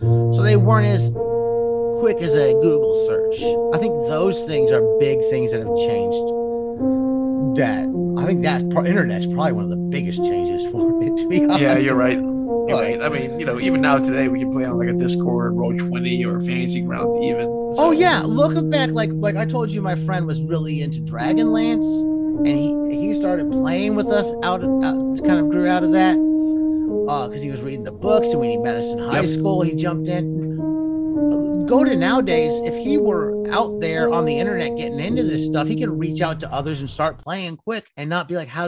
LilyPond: \new Staff \with { instrumentName = "tuba" } { \time 4/4 \tempo 4 = 53 ais,4 ais4 a4 ais4 | a4 ais4 c'4 f4~ | f4 f'8 e'8 d'8 c'8 ais4 | c'4 f2 ais4 |
dis2~ dis8. dis'4 d'16~ | d'8. c'8 ais8 c'8 d'8 dis'4 gis16~ | gis8. ais4 dis4~ dis16 dis'8 d'8 | c'8 ais8 gis4 ais4 dis4 | }